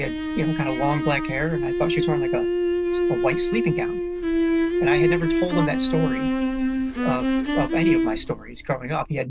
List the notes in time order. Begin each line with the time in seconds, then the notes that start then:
0.00 D#4
1.50 F4
4.22 E4
4.71 F4
5.23 E4
5.50 D4
5.69 C4
6.95 B3
7.20 C4
7.45 D4
7.69 E4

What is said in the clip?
had, you know, kind of long black hair. And I thought she was wearing like a, a white sleeping gown. And I had never told him that story of, of any of my stories growing up. He had